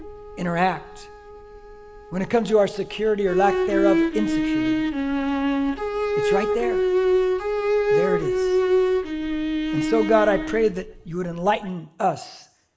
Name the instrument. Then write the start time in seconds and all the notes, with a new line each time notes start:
viola
0.00 G#4
3.27 F#4
3.70 E4
4.12 D#4
4.92 C#4
5.76 G#4
6.60 F#4
7.39 G#4
8.21 F#4
9.03 D#4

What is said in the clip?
interact, when it comes to our security or lack thereof, insecurity. It's right there. There it is. And so, God, I pray that you would enlighten us,